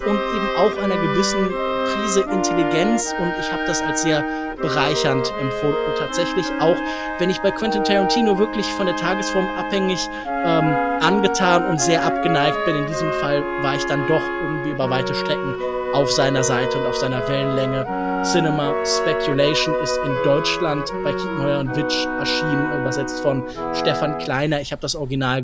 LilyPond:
<<
  \new Staff \with { instrumentName = "flute" } { \time 4/4 \tempo 4 = 79 dis''4 d''4 dis''4 f''4 | g''2 dis''2 | gis''2 g''4 gis''4~ | gis''4. f''4 fis''4 f''8~ |
f''8 dis''4 cis''2~ cis''8~ | cis''8 dis''2 e''4 fis''8~ | fis''8 e''4 dis''4 cis''4.~ | cis''8 b'2~ b'8 gis'4 | }
  \new Staff \with { instrumentName = "oboe" } { \time 4/4 c''4 b'4 c''4 ais'4~ | ais'2 c''2~ | c''2 ais'4 c''4~ | c''4. gis'4 ais'4 gis'8 |
cis''4 c''8 gis'2 ais'8~ | ais'8 b'2. ais'8~ | ais'8 cis''4 b'2 ais'8~ | ais'8 fis'2~ fis'8 e'4 | }
  \new Staff \with { instrumentName = "clarinet" } { \time 4/4 g'2. f'4 | dis'2 g'4 gis'4 | dis'1~ | dis'4. cis'4. dis'8 f'16 fis'16 |
gis'4 fis'8 f'2 fis'8~ | fis'2~ fis'8 gis'4 cis'8~ | cis'8 fis'2 gis'4 fis'8 | e'8 dis'2~ dis'8 b4 | }
  \new Staff \with { instrumentName = "bassoon" } { \time 4/4 c'4 g4 c'4 d'4 | dis'2 c'8 ais8 gis8 ais8 | c'8 cis'8 dis'4 dis4 gis4~ | gis4. cis'8 b8 ais8 c'8 cis'8~ |
cis'8 gis4 cis2 fis8~ | fis8 b4 ais4 gis4 fis8~ | fis8 ais4 b4 e4 fis8~ | fis8 b,2~ b,8 e4 | }
>>